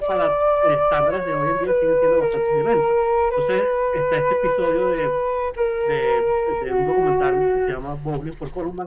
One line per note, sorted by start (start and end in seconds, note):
0.00 1.10 D5
1.10 1.65 C#5
1.66 2.21 B4
2.21 3.30 A#4
3.30 5.53 B4
5.56 6.65 A#4
6.65 7.76 F#4